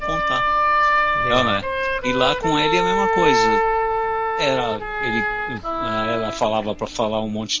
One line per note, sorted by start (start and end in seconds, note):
0.00 1.60 D5
1.61 2.01 C5
2.02 2.41 B4
2.41 4.79 A4
4.79 5.59 G#4
5.63 6.43 E4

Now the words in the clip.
contar. Legal. Não, né? E lá com ele é a mesma coisa. Era, ele, ah, ela falava para falar um monte